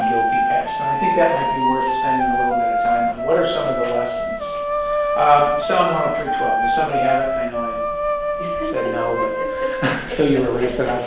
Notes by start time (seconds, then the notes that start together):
0.00 G5
0.65 A5
1.27 A#5
1.88 A5
2.19 G5
2.50 F5
3.16 E5
4.40 D5
5.61 E5
6.26 G5
6.90 F5
7.19 E5
7.52 D5
8.74 C5